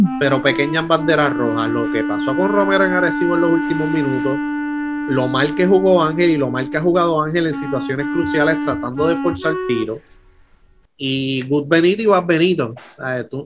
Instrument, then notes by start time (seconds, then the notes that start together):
clarinet
0.00 C4
0.21 D4
0.43 E4
0.95 D4
7.47 C#4
7.96 D4
8.92 C#4
9.38 F#4